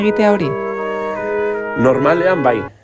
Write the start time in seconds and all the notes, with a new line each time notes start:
0.00 G#3 D#4 G#4 B4
0.38 G3 E4 A#4 C#5
0.76 D#4
1.15 G#3 G#4 B4
1.54 A#4
1.91 C#3 E4 B4
2.33 C#4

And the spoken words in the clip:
egitea hori? Normalean bai,